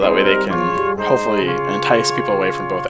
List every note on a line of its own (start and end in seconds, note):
0.00 0.23 G#3
0.00 0.48 C4
0.00 0.48 D#4
0.00 0.23 G#4
0.23 0.48 G3
0.23 0.47 A#4
0.48 0.72 F3
0.48 0.97 F4
0.48 2.89 G#4
0.48 0.97 C#5
0.75 0.96 G3
0.96 1.41 G#3
0.96 1.45 D#4
0.96 1.46 C5
1.41 2.86 C#3
1.41 2.89 F4
1.41 2.89 C#5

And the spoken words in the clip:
that way they can hopefully entice people away from both